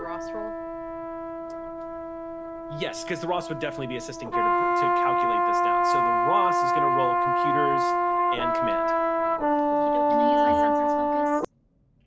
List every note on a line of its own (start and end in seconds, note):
0.00 4.31 E4
4.31 8.38 F4
8.38 9.39 E4
9.39 11.43 D4